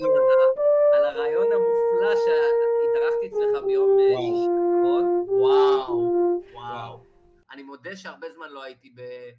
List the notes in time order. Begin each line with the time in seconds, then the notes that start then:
0.00 C5
0.56 D5
1.15 A#4
3.32 G#4
3.62 G4
4.17 F4
5.27 G4
5.88 F4